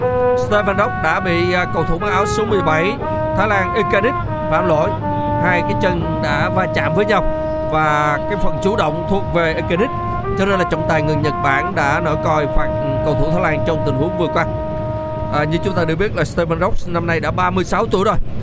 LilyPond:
\new Staff \with { instrumentName = "trombone" } { \time 4/4 \tempo 4 = 120 b4 fis'2. | gis'4 cis'4 dis'4 f'4~ | f'8 dis'4. d'2 | dis'1~ |
dis'2.~ dis'8 f'8~ | f'8 g'8 f'8 dis'4 f'4 dis'8~ | dis'1~ | dis'1 | }